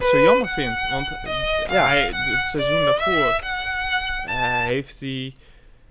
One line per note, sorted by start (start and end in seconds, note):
0.01 0.43 B4
0.43 1.25 F#5
1.25 1.68 D#5
1.68 2.11 F5
2.12 2.54 F#5
2.58 2.99 D5
2.99 3.41 E5
3.42 4.27 F#5
4.27 4.69 A5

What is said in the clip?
ik zo jammer vind. Want hij, het seizoen daarvoor heeft hij